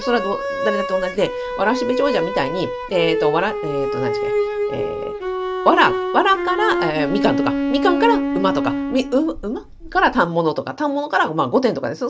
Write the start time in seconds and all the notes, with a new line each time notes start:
0.00 C#5
1.18 B4
2.90 A4
3.47 G#4
5.20 F#4
6.35 F4
6.93 C#4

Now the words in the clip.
それは誰だって同じで、わらしべ長者みたいに、えっ、ー、と、わら、えっ、ー、と、何ですか、えー わら、わらから、えー、みかんとか、みかんから馬とか、み、う、馬から単物とか、単物から、まあ、5点とかです。